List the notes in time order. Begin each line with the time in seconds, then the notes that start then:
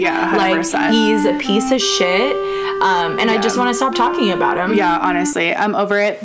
0.00 E4
0.70 D4
1.41 C4
1.78 G4
3.89 F4
4.63 D#4
5.00 D4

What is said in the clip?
Yeah, 100%. like he's a piece of shit. Um, and I just want to stop talking about him. Yeah, honestly, I'm over it.